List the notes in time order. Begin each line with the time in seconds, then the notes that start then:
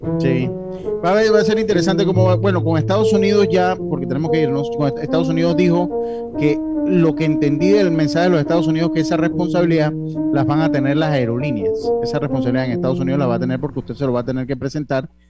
0.02 E3
0.40 F#3
0.84 G#3
1.25 A3
1.71 E3
2.13 A2
2.97 A3
3.78 F3
4.25 A#3
5.07 C4
5.49 D4
5.90 A#3
6.34 D#4
6.75 D4
7.16 D#4
7.59 D4
8.45 D#4
9.31 D#3
10.14 D#4
10.57 D4
10.97 C#4
11.40 D4
11.59 A3
11.83 A#3
12.29 C4
12.69 F3